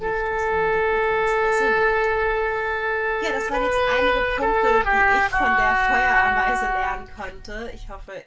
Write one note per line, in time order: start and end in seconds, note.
0.00 3.52 A4
3.52 4.40 B4
4.41 4.84 A4
4.84 5.29 G4
5.31 7.07 F#4